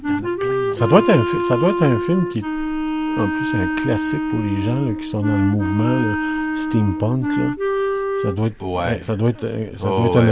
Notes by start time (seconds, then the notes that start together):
0.00 D4
0.21 F4
0.37 G4
0.76 F4
2.40 D#4
5.18 D4
5.56 D#4
7.18 D4
7.57 G4